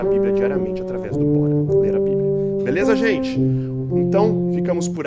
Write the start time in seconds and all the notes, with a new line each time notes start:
0.00 G3
0.53 F#3
1.11 D3
1.67 G3
2.80 C4
3.35 C3
3.90 F3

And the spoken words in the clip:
a Bíblia diariamente através do Bora Ler a Bíblia. Beleza, gente? Então, ficamos por